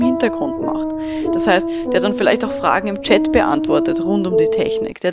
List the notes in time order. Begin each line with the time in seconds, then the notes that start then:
0.00 E4
0.62 D#4
1.25 E4
1.85 B3
2.44 C#4
3.08 D#4
3.66 E4
4.29 A3